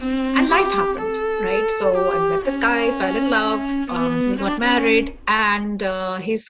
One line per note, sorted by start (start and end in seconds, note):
0.00 0.48 C4
0.48 0.96 G4
0.98 1.94 A4
1.94 2.42 G4
2.45 3.87 C#4
3.87 4.36 B3
4.37 4.46 C#4
4.46 4.58 D4
4.61 5.10 C#4